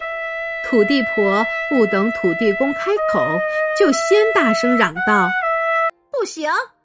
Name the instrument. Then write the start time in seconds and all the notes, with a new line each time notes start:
trumpet
0.00 E5
2.96 D#5
3.91 E5
4.95 F#5
5.42 E5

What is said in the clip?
土地婆不等土地公开口，就先大声嚷道：“不行！